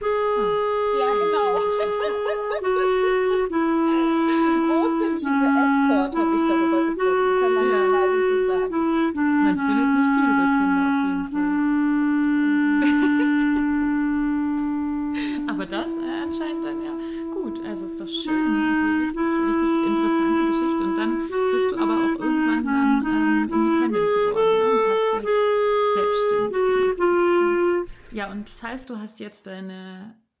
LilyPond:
\new Staff \with { instrumentName = "clarinet" } { \time 4/4 \tempo 4 = 69 gis'2. fis'4 | e'2 cis'4 e'4 | fis'2 e'8 d'8 cis'4~ | cis'4 d'2.~ |
d'2 e'2~ | e'4 dis'4 e'2~ | e'8 fis'8 e'8 dis'8 cis'8 dis'8 e'8 gis'8 | a'4 gis'4. fis'8 f'4 | }